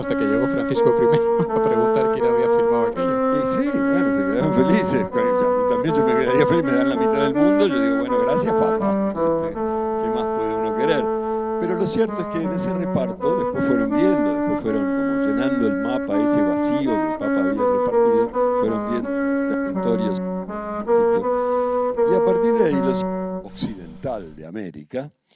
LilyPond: \new Staff \with { instrumentName = "bassoon" } { \time 4/4 \tempo 4 = 82 cis'4 ais4 a4 ais4 | c'4 cis'4 fis4 b4 | a8 b8 cis'8 a8 d'8 cis'8 b8 a8 | g8 e8 a2.~ |
a8 gis8 fis4 b8 cis'8 d'4 | cis'2 d'4 dis'8 cis'8 | b8 ais8 b8 gis8 cis'4 fis4 | gis8 ais8 b4 ais4 fis4 | }